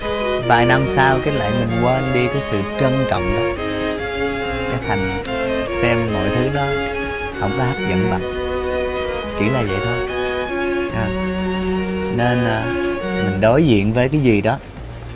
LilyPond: <<
  \new Staff \with { instrumentName = "violin" } { \time 4/4 \tempo 4 = 143 dis''4 d''4 dis''2 | f''4. dis''2 cis''8~ | cis''8 dis''4 f''2 fis''8~ | fis''8 f''8 dis''8 cis''4 dis''4 f''8~ |
f''8 gis''4 fis''2 dis''8~ | dis''2~ dis''8 e''8 fis''4 | gis''2 ais''2~ | ais''4 gis''2 fis''4 | }
  \new Staff \with { instrumentName = "violin" } { \time 4/4 b'4 ais'2 c''4 | cis''2~ cis''8 c''4 ais'8~ | ais'8 gis'2. ais'8~ | ais'8 c''4 ais'4 gis'4.~ |
gis'4. fis'4 ais'4 b'8~ | b'2. cis''4 | dis''4 cis''2. | ais'4 dis''4 cis''2 | }
  \new Staff \with { instrumentName = "viola" } { \time 4/4 gis'8 fis'8 f'4 fis'4 gis'4~ | gis'2.~ gis'8 f'8~ | f'8 dis'4 cis'2~ cis'8~ | cis'8 c'4 f'4 dis'4 cis'8~ |
cis'2~ cis'8 fis'4.~ | fis'2 gis'4 fis'4~ | fis'4 f'4 fis'2~ | fis'2 f'4 ais'4 | }
  \new Staff \with { instrumentName = "cello" } { \time 4/4 gis4 ais8 gis8 fis8 dis8 gis8 g8 | f8 dis8 cis8 gis2 ais8~ | ais8 c'4 cis'4 c'4 ais8~ | ais8 a4 ais4 c'4 cis'8~ |
cis'4. ais4 fis4 b8~ | b4. ais8 gis4 ais4 | b4 cis'4 fis2~ | fis4 b4 cis'4 fis4 | }
>>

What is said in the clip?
Vài năm sau cái lại mình quên đi cái sự trân trọng đó. Cái thành xem mọi thứ nó không có hấp dẫn bằng. Chỉ là vậy thôi. À. nên à, mình đối diện với cái gì đó